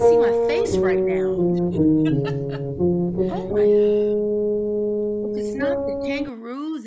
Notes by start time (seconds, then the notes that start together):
0.00 A#3
0.70 F#3
1.37 F3
1.75 D#3
2.10 C#3
2.78 F3
3.16 F#3
3.49 G#3
5.58 C#4